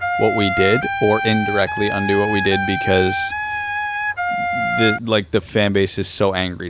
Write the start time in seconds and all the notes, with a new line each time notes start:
0.00 F5
0.81 G5
1.66 G#5
2.50 G5
3.30 G#5
4.16 F5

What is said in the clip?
what we did or indirectly undo what we did because the like the fan base is so angry.